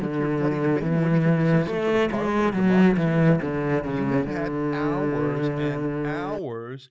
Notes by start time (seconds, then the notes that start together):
0.00 D3
0.81 E3
1.66 A3
2.11 G#3
2.53 F#3
2.96 E3
3.41 D3
3.83 C#3
4.25 D3